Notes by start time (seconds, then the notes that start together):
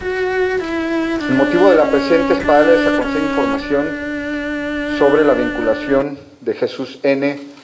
0.00 F#4
0.59 E4
1.19 D4
1.79 C#4
2.43 D4
3.02 C#4
3.59 D4